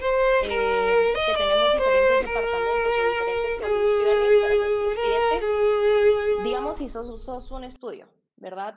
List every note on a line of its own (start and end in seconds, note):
0.00 0.45 C5
0.49 1.14 A#4
1.14 1.35 D#5
1.35 1.78 D5
1.78 2.23 C5
2.25 3.59 A#4
3.62 4.96 G#4
4.96 5.41 A#4
5.41 6.75 G#4